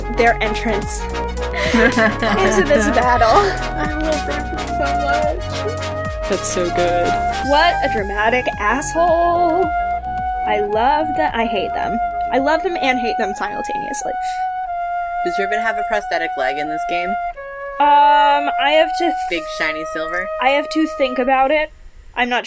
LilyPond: \new Staff \with { instrumentName = "flute" } { \time 4/4 \tempo 4 = 90 gis'4. ais'8 b'4 cis''4 | dis''4 fis''2 f''4 | dis''2 f''4 g''4 | gis''2 f''4 fis''4 |
gis''8 fis''8 f''2 fis''4 | gis''4 fis''4 f''2 | fis''4 f''4 cis''4 dis''8 f''8 | fis''4 dis''2. | }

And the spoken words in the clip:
their entrance into this battle. I love Raven so much. That's so good. What a dramatic asshole! I love that. I hate them. I love them and hate them simultaneously. Does Ribbon have a prosthetic leg in this game? Um, I have to. Th- Big shiny silver? I have to think about it. I'm not